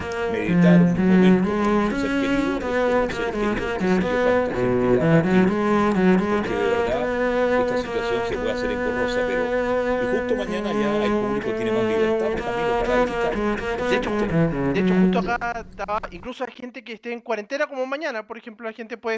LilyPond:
\new Staff \with { instrumentName = "cello" } { \time 4/4 \tempo 4 = 126 ais4 f4 fis4 gis4 | cis'4. b4 ais8 gis8 ais8 | fis8 b4 b,4 e8 fis8 gis8~ | gis8 fis8 gis8 ais4 b4.~ |
b8 ais4 b2~ b8~ | b2 gis2 | a2 ais4 b8 ais8 | gis8 ais8 b8 gis8 e8 cis8 fis4 | }